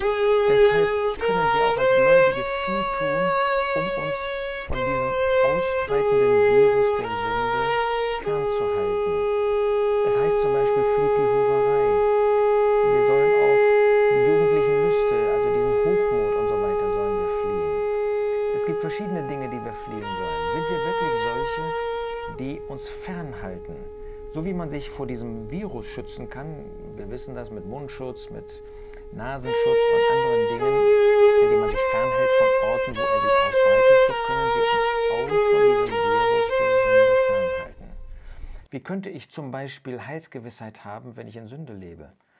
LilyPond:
\new Staff \with { instrumentName = "violin" } { \time 4/4 \tempo 4 = 51 gis'4 ais'8 c''8 cis''2 | c''4 gis'4 ais'4 gis'4~ | gis'1~ | gis'1~ |
gis'4 ais'2 gis'4~ | gis'1~ | gis'4 ais'4 gis'4 c''4 | cis''8 c''8 ais'4 gis'8 ais'8 c''4 | }